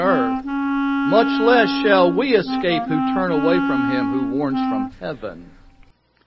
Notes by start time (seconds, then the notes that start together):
0.00 C4
0.43 C#4
2.43 C4
2.65 A#3
2.85 C4
3.24 C#4
4.47 C4